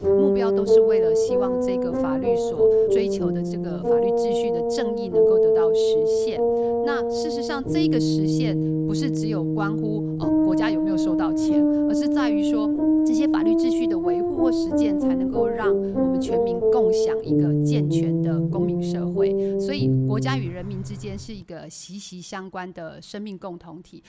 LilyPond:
\new Staff \with { instrumentName = "tuba" } { \time 4/4 \tempo 4 = 94 g4 a4 b4 c'8 ais8 | a8 g8 f4 ais2 | a2 ais2 | dis1 |
dis'2 d'2 | dis'4 e'4 f'8 e'8 d'8 c'8 | ais8 g8 c'8 ais8 a4 d4 | e4 f4 g4 c4 | }